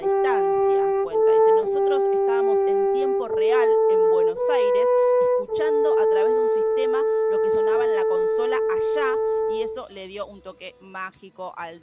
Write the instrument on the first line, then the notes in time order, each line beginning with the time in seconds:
horn
0.01 G4
1.11 A4
1.63 G4
3.27 A4
4.35 B4
5.48 A4